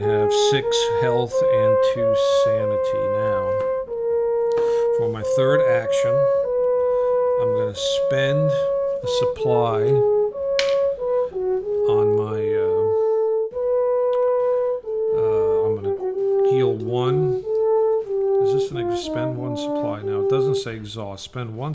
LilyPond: \new Staff \with { instrumentName = "horn" } { \time 4/4 \tempo 4 = 93 gis'4 ais'4 c''4 cis''4 | c''2 ais'2 | c''4 cis''4 b'2 | cis''2 b'8 a'8 gis'4 |
cis''4 b'8 fis'8 gis'4 a'4~ | a'4 b'2 a'4~ | a'8 g'16 fis'16 g'4 fis'4 a'4 | g'4 f'8 dis'8 d'4 g'4 | }